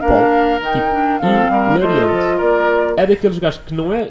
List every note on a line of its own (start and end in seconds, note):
0.00 0.60 A#3
0.00 0.60 D4
0.00 1.20 A#4
0.00 0.59 F5
0.60 1.20 D#3
0.60 0.90 D#4
0.60 1.18 G5
0.90 1.20 D4
1.18 1.49 F3
1.18 1.80 C4
1.18 1.51 A4
1.18 1.77 F5
1.49 1.79 G3
1.49 1.80 A#4
1.80 2.11 A3
1.80 2.99 F4
1.80 2.06 C5
1.80 2.39 D#5
2.06 2.40 F3
2.06 2.36 A4
2.37 3.00 A#3
2.37 2.97 A#4
2.37 2.99 D5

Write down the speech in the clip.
palco. Tipo, hilariante. É daqueles gajos que não é.